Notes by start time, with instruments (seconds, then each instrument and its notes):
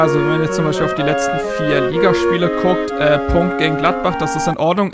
0.00 bassoon A#3, viola F4, clarinet A#4, flute C#5
0.46 bassoon F#3, viola F#4
0.73 clarinet C5, flute D#5
0.95 bassoon C#3, viola G#4, clarinet C#5, flute F5
1.42 bassoon G#3, clarinet C5, flute D#5
1.68 viola F#4
1.91 bassoon A#3, viola F4, clarinet A#4, flute C#5
2.38 bassoon C4, viola D#4, clarinet G#4, flute D#5
2.88 viola C#4, bassoon C#4, flute F5
3.83 bassoon C4
4.04 bassoon A#3, clarinet A#4, flute G5